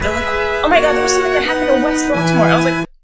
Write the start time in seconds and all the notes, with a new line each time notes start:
0.00 G#3 G#4 B4 E5
0.72 A#3 F#4 C#5 F#5
1.42 B3 D#4 B4
2.12 E3 E4 G#5